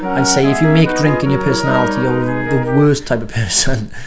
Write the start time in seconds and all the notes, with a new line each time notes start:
0.00 F#3 C#4 A#4 F#5
0.41 G#3 B3 G#4 E5
0.62 A#3 C#4
0.81 B3 D#4 F#4 D#5
1.02 F4 G#4
1.22 F#3 F#4 A#4 C#5
1.44 E4
1.61 G3 D#4 D#5
1.84 C#5
2.05 G#3 B4
2.26 G#4
2.43 D#3 A#4
2.66 G4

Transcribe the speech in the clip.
i'd say if you make drinking your personality you're the worst type of person.